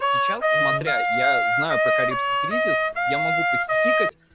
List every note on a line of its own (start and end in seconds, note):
0.00 0.39 C#5
0.41 0.83 D#5
0.85 1.69 F5
1.69 2.10 D#5
2.10 2.50 C#5
2.50 2.92 D#5
2.95 3.68 F5
3.68 4.09 D#5